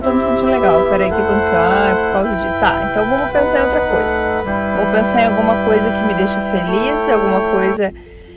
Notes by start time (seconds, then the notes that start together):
0.00 C4 E4 G4 E5
0.55 B3
1.08 A3 C5 F#5
2.19 E4 B4 G5
3.32 B3 D#4 F#5
3.87 A3
4.44 G3 E4 G5
6.65 A3 C#5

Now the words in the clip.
tô me sentindo legal. Peraí, o que aconteceu? Ah, é por causa disso. Tá, então vamos pensar em outra coisa. Vou pensar em alguma coisa que me deixa feliz, alguma coisa